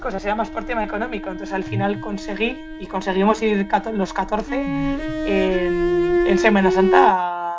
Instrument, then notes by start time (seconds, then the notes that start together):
viola
0.00 D#4
4.47 C#4
4.98 D#4
5.51 F4
6.57 F#4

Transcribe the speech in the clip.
cosas, era más por tema económico. Entonces al final conseguí y conseguimos ir los 14 en, Semana Santa